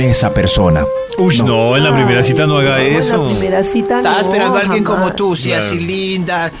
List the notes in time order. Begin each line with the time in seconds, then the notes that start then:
0.00 C5
1.09 A#4
1.37 G#4
1.64 G4
2.75 A4
3.27 G4